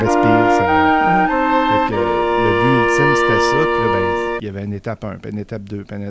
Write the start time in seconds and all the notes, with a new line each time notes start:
0.00 D4 F4 A#4 F5
0.65 D#4 G5
1.26 C4 C5 A5
1.90 A#3 F4 D5 A#5